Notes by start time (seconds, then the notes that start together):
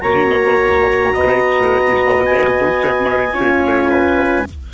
0.00 A#3 F#4 C#5 A#5
1.13 B3 D#5
2.25 G#5
3.33 C#4 F4 C#5
3.89 B4